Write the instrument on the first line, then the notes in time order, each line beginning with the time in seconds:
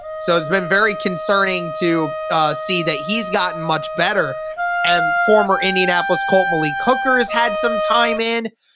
clarinet
0.00 D#5
4.56 F5
5.49 G5
7.28 D#5